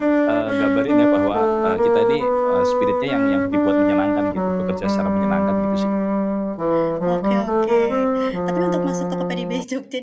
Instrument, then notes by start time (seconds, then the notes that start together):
bassoon
0.00 D4
0.45 C#4
0.87 D4
1.33 A3
1.77 A#3
2.18 B3
3.05 C#4
3.50 D4
4.35 F#3
4.82 G3
6.57 E3
6.99 F3
7.21 G3
7.46 A3
7.67 A#3
7.88 C4
8.32 F3